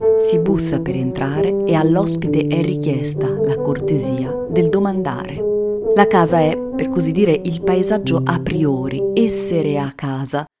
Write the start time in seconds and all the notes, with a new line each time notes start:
0.00 A3
0.45 E3
0.85 F#3
1.35 G3
1.77 E3
2.24 D3
3.16 G3
3.36 A3
3.56 B3
3.80 G3
4.02 C4
4.25 B3
4.51 A3
4.71 G3
4.91 F#3
5.36 G#3
5.83 A3
6.28 B3
6.72 C4
7.14 F#3
7.61 G3
8.03 C3
8.52 F#3
8.96 G3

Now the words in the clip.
Si bussa per entrare e all'ospite è richiesta la cortesia del domandare. La casa è, per così dire, il paesaggio a priori. Essere a casa